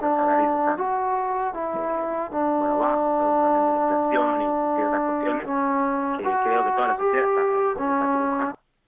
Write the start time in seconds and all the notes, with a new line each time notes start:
0.00 D4
0.77 F#4
1.53 E4
2.31 D4
5.43 C#4
6.24 F#4
6.98 G4
7.78 C#4